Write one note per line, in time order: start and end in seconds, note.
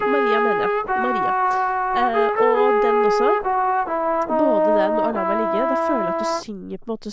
0.00 0.85 G#4
0.87 2.13 F#4
2.13 2.35 G#4
2.35 2.55 A4
2.55 3.41 G#4
3.44 3.86 F#4
3.86 4.27 E4
4.27 5.13 D#4
5.15 6.43 E4